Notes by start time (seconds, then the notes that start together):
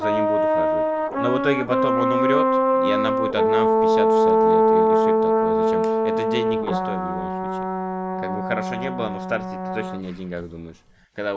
0.00 D#4
1.13 C#4
1.68 C4
3.33 A3
6.68 F#3